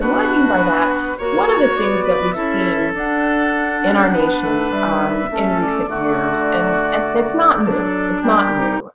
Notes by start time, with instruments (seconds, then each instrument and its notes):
0.00 bassoon B2, clarinet D4, oboe F#4, flute B4
0.55 bassoon B3
1.18 bassoon A#3, clarinet F#4, oboe C#5, flute C#5
1.76 bassoon B3, flute D5
2.04 oboe B4
2.32 bassoon C#4, clarinet E4, oboe A4, flute E5
2.94 bassoon D4, clarinet D4, flute F#5
3.81 bassoon C#4
4.12 bassoon B3, oboe B4
4.42 bassoon A3
4.70 bassoon G3, flute E5
5.30 bassoon A3, clarinet C#4, oboe A4
5.61 flute D5
5.86 bassoon D3, clarinet A3, oboe F#4
7.64 bassoon F#3, clarinet D4, oboe A4
8.22 bassoon G3, oboe G4, flute A#4
8.55 clarinet D#4